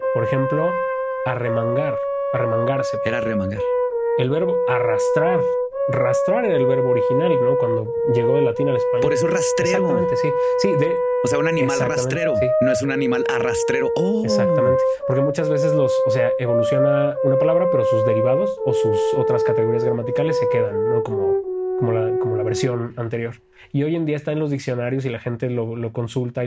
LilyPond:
\new Staff \with { instrumentName = "horn" } { \time 4/4 \tempo 4 = 84 c''2 cis''2~ | cis''4 b'8 ais'8 b'2 | cis''4 b'2 ais'4 | b'1~ |
b'4 dis''4 ais'2 | c''4 cis''8 c''4. d''4 | c''2 a'2 | b'4 a'8 g'8 fis'2 | }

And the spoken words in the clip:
Por ejemplo, arremangar, arremangarse. Era arremangar. El verbo arrastrar. Rastrar era el verbo original, ¿no? Cuando llegó de latín al español. Por eso rastrero. Exactamente, sí. Sí, de. O sea, un animal rastrero. No es un animal arrastrero. Oh. Exactamente. Porque muchas veces los, o sea, evoluciona una palabra, pero sus derivados o sus otras categorías gramaticales se quedan, ¿no? Como como la, rebelión anterior. Y hoy en día está en los diccionarios y la gente lo, lo, consulta y